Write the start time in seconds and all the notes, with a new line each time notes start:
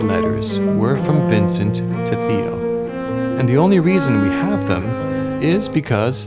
0.00 A3
0.48 G3
0.98 F3
1.94 A#3
2.87 C4
3.84 C#4
4.81 C4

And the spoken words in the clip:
letters were from Vincent to Theo. And the only reason we have them is because